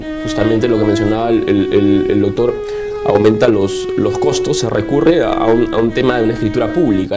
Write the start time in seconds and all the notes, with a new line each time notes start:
0.01 D#4
0.58 E4
1.19 F#4
2.37 G#4
3.51 F#4
4.73 E4
5.88 D#4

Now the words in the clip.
justamente lo que mencionaba el doctor, aumenta los, los costos, se recurre a un, a un, tema de una escritura pública,